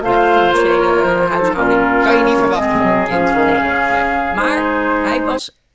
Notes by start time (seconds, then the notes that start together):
0.00 A3 F4 C5 F5
0.52 A#3 C#5
0.78 A#4
1.01 F3 C5
1.30 A4
1.39 D#4
1.54 A#2 C#4 F4 A#4
2.05 A#3 C#5
2.55 G#3 C4 G#4 D#5
2.82 F#3
3.09 F3 C#4 F5
3.33 D#3
3.61 C#3
4.36 G#3 D#4 C5